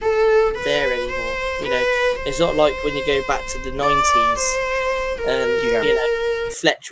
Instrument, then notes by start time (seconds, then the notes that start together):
viola
0.01 A4
0.55 B4
1.09 C5
1.64 B4
2.16 C5
3.82 D5
4.36 C5
5.17 A#4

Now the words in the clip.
there anymore. You know, it's not like when you go back to the nineties, and Yeah. you know, Fletch